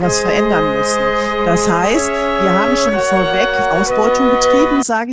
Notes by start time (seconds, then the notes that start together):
0.00 G#3 G#4 C5 D#5
1.92 C#4 C#5 E5
2.92 A#3 F#4 F#5
3.86 B3 B4 D#5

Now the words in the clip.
was verändern müssen. Das heißt, heißt, wir haben schon vorweg Ausbeutung betrieben, sage